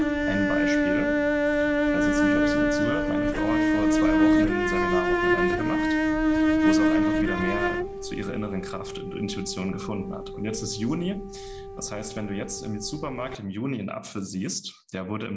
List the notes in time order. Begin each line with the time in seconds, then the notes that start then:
0.00 D4
3.36 D#4
4.47 F4
5.58 D#4
7.25 F4
7.80 G4